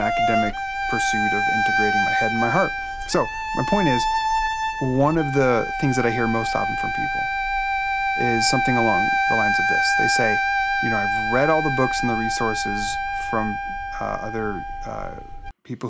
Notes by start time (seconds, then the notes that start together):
0.00 F5
0.52 G5
3.09 A5
5.17 G5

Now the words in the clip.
academic pursuit of integrating my head and my heart. So, my point is one of the things that I hear most often from people is something along the lines of this. They say, you know, I've read all the books and the resources from uh, other uh, people